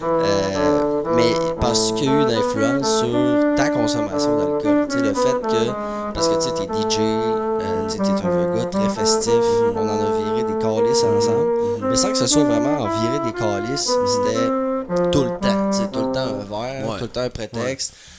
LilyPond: \new Staff \with { instrumentName = "bassoon" } { \time 4/4 \tempo 4 = 117 e4 d4 e4 a,4 | a8 b8 cis'8 a8 d'2 | d4 d'8 cis'8 b8 a8 gis4 | e4 a2~ a8 g8 |
f4 g8 a8 ais4 a4~ | a4 ais2 c'4 | d'4 e'4 f'4 b4 | c'4 f4 g4 c4 | }